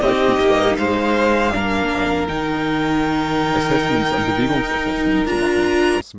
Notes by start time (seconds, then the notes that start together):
0.00 C4 D#4 G4 D#5
0.39 A#3
0.77 G#3 C5 F5
1.53 A#3 D4 A#4
2.27 D#3 D#4 G5
4.53 D#4
5.25 D4 F4 A#5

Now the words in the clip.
beispielsweise an ähm, Assessments, an Bewegungsassessments mhm. zu machen. Das